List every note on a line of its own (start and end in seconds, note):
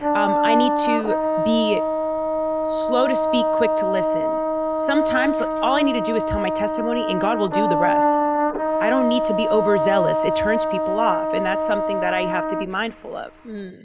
0.00 1.03 D4
1.05 7.50 D#4
7.50 8.54 D4
8.55 12.69 D#4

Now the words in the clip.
Um, I need to be slow to speak, quick to listen. Sometimes like, all I need to do is tell my testimony and God will do the rest. I don't need to be overzealous. It turns people off. And that's something that I have to be mindful of. Hmm.